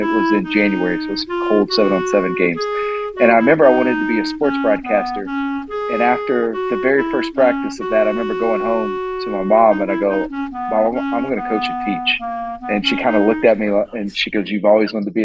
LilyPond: \new Staff \with { instrumentName = "clarinet" } { \time 4/4 \tempo 4 = 143 e'4 dis'2 f'4 | fis'2 gis'4. fis'8 | e'8 dis'2 cis'4 b8~ | b8 cis'4 gis'2 fis'8~ |
fis'8 e'4 cis'4 fis'4.~ | fis'2. dis'8 e'8 | dis'8 cis'8 b4 cis'4 b4~ | b4 ais4 b8 cis'8 dis'4 | }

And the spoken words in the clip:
It was in January. So it was cold seven on seven games. And I remember I wanted to be a sports broadcaster. And after the very first practice of that, I remember going home to my mom and I go, Mom, I'm going to coach and teach. And she kind of looked at me and she goes, You've always wanted to be